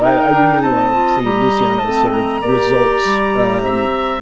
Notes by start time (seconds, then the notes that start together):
0.00 D#4 A#4 G5
0.31 D4
0.61 C4 D#5 A5
0.91 F4
1.22 G3 G4 A#5
1.79 A3 A5
1.85 C4
2.11 A#5
2.41 A#3 G4 D5
3.04 G3
3.61 C4 E5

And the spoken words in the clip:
I, I really want to see Luciano's sort of results um,